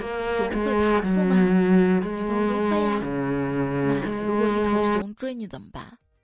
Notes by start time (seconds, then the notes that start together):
0.00 A#3
0.53 G#3
1.02 F#3
2.02 G#3
3.01 C#3
4.05 G#3